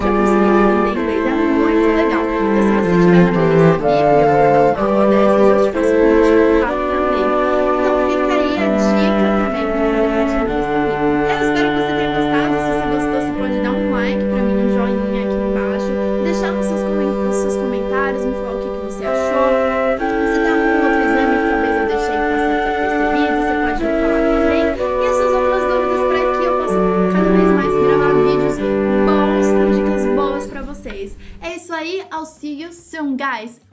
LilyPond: <<
  \new Staff \with { instrumentName = "flute" } { \time 4/4 \tempo 4 = 63 d''4 c''2. | f''4 d''4 c''4 d''4~ | d''4 e''2 fis''4~ | fis''2 d''2~ |
d''1 | e''4 g''2 fis''4~ | fis''4 e''4 d''2~ | d''2 b'2 | }
  \new Staff \with { instrumentName = "horn" } { \time 4/4 gis'4 a'2. | d''8 c''8 b'4 a'4 fis'4~ | fis'4 b'4 a'2~ | a'2 b'2~ |
b'1 | c''4 a'2.~ | a'4 ais'4 b'2 | a'8 g'8 a'4 g'2 | }
  \new Staff \with { instrumentName = "viola" } { \time 4/4 f'4 e'2 f'8 g'8 | a'4 g'4 e'4 d'4~ | d'2 cis'4 d'4~ | d'2. g'4~ |
g'1~ | g'4 e'2 d'4~ | d'4 e'4 fis'2~ | fis'8 e'8 fis'4 d'2 | }
  \new Staff \with { instrumentName = "cello" } { \time 4/4 g4 a4. g8 f8 e8 | d4 g4 a4 b4~ | b4 g4 a4 d4~ | d2 g2~ |
g1 | c'4 cis'2 d'4~ | d'4 cis'4 b2 | fis4 d4 g2 | }
>>